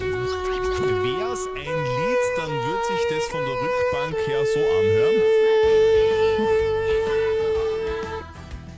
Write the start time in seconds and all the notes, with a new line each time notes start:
0.00 F#4
1.65 B4
2.47 A#4
3.30 B4
4.11 A4